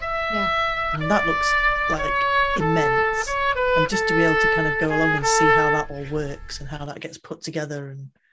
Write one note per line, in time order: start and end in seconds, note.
0.00 0.97 E5
1.00 1.96 D5
1.97 2.59 C#5
2.59 3.24 A4
3.26 3.55 C#5
3.55 3.87 B4
3.91 4.88 A4
4.89 5.21 G#4
5.22 5.86 A4